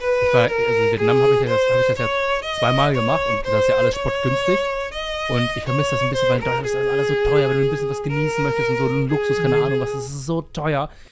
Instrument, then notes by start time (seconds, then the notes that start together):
violin
0.00 B4
0.47 A#4
0.98 G#4
1.46 C5
1.96 C#5
2.42 D#5
2.94 C#5
3.44 C5
3.93 C#5
4.91 D#5
5.66 C#5
6.13 C5
6.41 A#4
6.63 G#4
8.09 A#4
9.08 G#4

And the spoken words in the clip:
Ich war, also in Vietnam habe ich, das, hab ich das ja zweimal gemacht und das ist ja alles spottgünstig. Und ich vermisse das ein bisschen, weil in Deutschland ist das alles so teuer, wenn du ein bisschen was genießen möchtest und so ein Luxus, keine Mhm. Ahnung was, das ist so teuer.